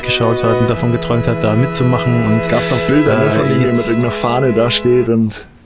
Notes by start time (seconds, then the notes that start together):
0.00 B3 F#4 B4 D#5
0.74 E3 G#4 E5
2.91 E4
3.65 G#3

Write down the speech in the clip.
geschaut hat und davon geträumt hat, da mitzumachen. Und Gab es auch Bilder ne, Äh, von ihm, wie er mit irgendeiner Fahne da steht und